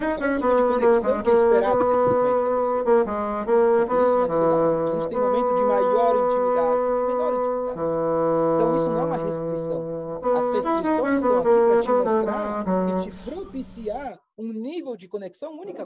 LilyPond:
\new Staff \with { instrumentName = "bassoon" } { \time 4/4 \tempo 4 = 147 dis'8 cis'8 b4 ais8 gis8 ais4 | b2. ais8 gis8~ | gis8 ais4 b4 e4.~ | e8 b2.~ b8~ |
b2. e4~ | e1~ | e4 b4 e'8 dis'8 cis'8 b8 | ais4 b8 a8 gis4 fis4 | }